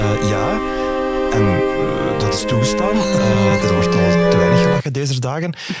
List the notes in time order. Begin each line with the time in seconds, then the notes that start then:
0.00 C4 D#4 G4 C5
1.81 A#3
2.39 G#3 C5
3.00 G3
3.59 F3 G#4 D5
4.22 B4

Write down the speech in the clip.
ja... En dat is toegestaan. Uh, er wordt al te weinig gelachen deze dagen.